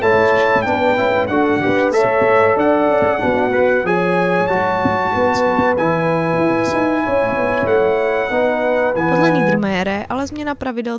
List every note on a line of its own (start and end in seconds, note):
0.00 0.64 A3
0.00 0.64 E4
0.00 0.65 C#5
0.00 0.62 A5
0.62 0.98 B3
0.62 0.96 D4
0.62 1.25 G5
0.68 1.29 B4
0.96 1.28 C#4
0.96 1.28 E4
1.27 1.90 D4
1.27 1.61 F#4
1.27 1.61 A4
1.27 1.91 F#5
1.61 1.93 G4
1.61 1.96 B4
1.90 2.54 A3
1.90 3.18 A4
1.90 2.57 C#5
1.90 2.56 E5
2.56 2.88 D4
2.56 3.20 D5
2.56 3.86 F#5
2.88 3.20 C#4
3.18 3.83 B3
3.18 3.50 D4
3.18 3.84 F#4
3.52 3.84 B4
3.83 4.47 F3
3.83 4.49 G#4
3.83 5.12 C#5
3.83 4.47 G#5
4.47 5.13 F#3
4.47 5.76 F#4
4.47 5.74 A5
5.12 5.77 B3
5.12 7.03 B4
5.77 6.38 E3
5.77 8.30 E4
5.77 7.66 G#5
6.38 6.70 E4
6.72 7.04 D#4
7.03 7.36 C#4
7.03 8.31 C#5
7.36 7.65 B3
7.65 8.29 A3
7.65 8.94 F#5
8.30 8.94 B3
8.30 8.94 D#4
8.30 9.59 B4
8.95 9.59 E3
8.95 9.60 B3
8.95 9.59 G#5